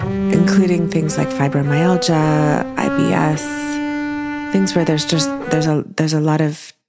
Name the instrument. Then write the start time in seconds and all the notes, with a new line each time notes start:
double bass
0.00 G3
1.09 C4
1.65 B3
2.23 C4
2.78 C#4
3.35 D4
5.12 C#4
5.44 B3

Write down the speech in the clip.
including things like fibromyalgia, IBS, things where there's just there's a there's a lot of